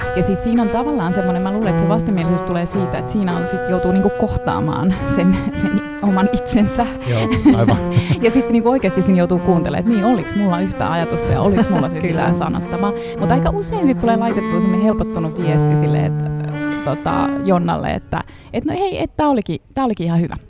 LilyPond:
\new Staff \with { instrumentName = "double bass" } { \time 4/4 \tempo 4 = 109 b4 ais4 b4 e4 | fis4 b,4 b2~ | b4 cis'4 d'4 b4 | c'4 a8 g8 f4 ais4 |
c'4 f4 f'8 e'8 d'8 c'8 | ais4 c'4 f4 ais4 | e4 f8 g8 a2 | d2 d'4 cis'4 | }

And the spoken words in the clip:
Ja siis siinä on tavallaan semmoinen, mä luulen, että se vastenmielisyys tulee siitä, että siinä on sit joutuu niinku kohtaamaan sen, sen oman itsensä. Joo, aivan. ja sitten niinku oikeasti siinä joutuu kuuntelemaan, että niin, oliko mulla yhtä ajatusta ja oliko mulla sitten mitään sanottavaa. Mutta aika usein sitten tulee laitettua semmoinen helpottunut viesti sille, että tota, Jonnalle, että et no hei, että tämä olikin, olikin ihan hyvä.